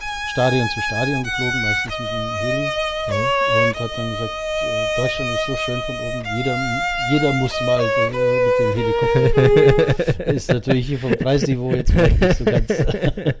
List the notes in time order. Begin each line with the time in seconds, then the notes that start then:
0.00 G#5
1.24 F#5
1.89 D#5
3.10 C#5
3.73 D#5
6.24 F5
7.50 D#5
7.78 C#5
8.12 B4
8.76 A#4
9.33 G#4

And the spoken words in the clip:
Stadion zu Stadion geflogen, meistens mit einem Heli. Mhm. Und hat dann gesagt, äh, Deutschland ist so schön von oben, jeder, jeder muss mal äh, mit dem Helikopter. ist natürlich hier vom Preisniveau jetzt nicht so ganz.